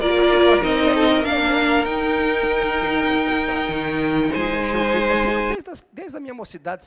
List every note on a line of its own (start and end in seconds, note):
0.00 0.62 A#3
0.00 0.61 F4
0.00 0.93 A#4
0.00 0.62 D5
0.61 1.23 C4
0.61 1.23 D#4
0.61 1.24 D#5
0.94 1.09 A4
1.09 4.31 A#4
1.23 1.84 A#3
1.23 1.86 D4
1.23 1.84 F5
1.84 3.68 D#4
1.84 5.55 D#4
1.84 4.32 G5
3.68 4.30 D#3
4.31 5.55 G#3
4.31 5.54 C5
4.31 5.55 G#5